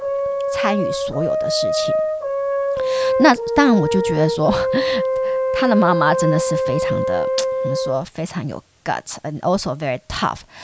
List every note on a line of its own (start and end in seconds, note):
0.00 1.11 C#5
1.12 2.21 D#5
2.21 2.76 C#5
2.76 3.31 C5
3.34 4.41 A#4
4.41 8.02 C5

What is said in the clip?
参与所有的事情。那当然，我就觉得说。他的妈妈真的是非常的，我们说非常有 guts，and also very tough。